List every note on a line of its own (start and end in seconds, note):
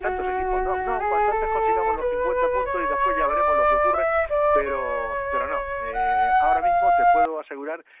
0.01 0.99 F#4
0.99 1.31 G#4
1.31 1.97 A4
2.00 2.65 B4
2.65 3.28 C#5
3.28 3.93 D5
3.93 4.26 E5
4.29 4.62 D5
4.64 5.93 C#5
5.93 6.59 F#5
6.61 7.25 F5